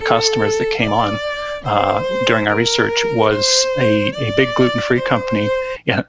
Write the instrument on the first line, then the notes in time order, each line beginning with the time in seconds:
violin
0.00 A4
0.80 D5
1.65 C5
2.48 A#4
3.30 C5
4.12 D5
4.96 C5